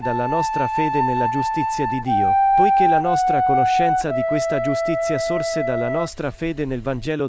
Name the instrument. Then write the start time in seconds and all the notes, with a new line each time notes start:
flute
0.00 A5
2.05 G5
3.01 F#5
4.07 E5